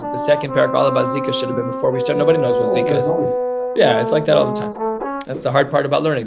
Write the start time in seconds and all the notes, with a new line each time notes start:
0.00 D4
0.46 C4
1.89 B3
3.81 A3
4.27 G#3
4.76 A3
5.02 C#4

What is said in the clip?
That the second parak all about Zika should have been before we start. Nobody knows what Zika is. Yeah, it's like that all the time. That's the hard part about learning.